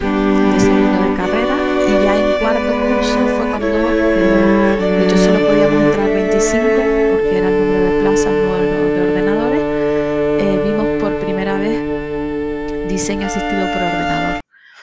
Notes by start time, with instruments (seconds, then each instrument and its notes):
0.00 cello G3, viola B3, violin D4 G4
1.18 cello B3, viola D4, violin F#4 D5
2.40 cello G#3, viola B3, violin B4
3.60 cello A3, viola E4, violin A4 C#5
4.21 cello G3
4.77 cello F#3, viola D4, violin D5
5.39 cello D3
5.99 cello A3, violin E5
6.60 viola C#4
7.21 cello D3, viola D4, violin F#5
13.19 cello D4, violin F5